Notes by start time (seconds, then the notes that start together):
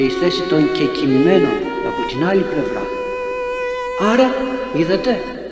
0.00 F#4
1.08 G#4
1.62 A#4
2.12 B4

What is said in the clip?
η θέση των κεκοιμημένων από την άλλη πλευρά. Άρα είδατε